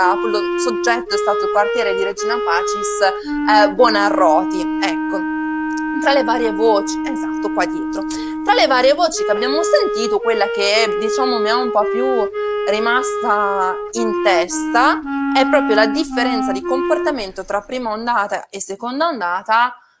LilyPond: \new Staff \with { instrumentName = "clarinet" } { \time 4/4 \tempo 4 = 112 f'2 gis'4 ais'4 | gis'2 d'4 dis'4~ | dis'1~ | dis'1~ |
dis'4 gis'2 ais'4 | gis'2 g'4 gis'4~ | gis'2 f'4 dis'4 | cis'2 c'4 f'4 | }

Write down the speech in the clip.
il soggetto è stato il quartiere di Regina Pacis eh, Buonarroti, ecco. Tra le varie voci, esatto, qua dietro, tra le varie voci che abbiamo sentito, quella che diciamo mi è un po' più rimasta in testa è proprio la differenza di comportamento tra prima ondata e seconda ondata,